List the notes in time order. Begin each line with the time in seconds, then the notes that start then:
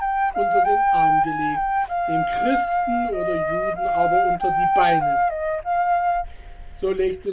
0.00 G5
0.34 F5
0.64 G5
1.24 G#5
1.55 G5
1.88 F5
3.12 D#5
3.75 F5
4.39 G5
5.01 F5
5.30 D#5
5.64 F5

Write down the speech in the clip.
unter den Arm gelegt, dem Christen oder Juden aber unter die Beine. So legte